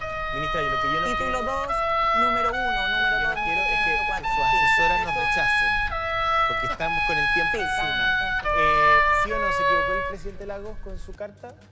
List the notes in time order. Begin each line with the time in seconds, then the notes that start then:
0.00 D#5
1.67 E5
2.52 F#5
3.35 G#5
4.23 A5
5.06 G#5
5.90 E5
6.80 G#5
7.58 F#5
8.44 D5
9.28 C#5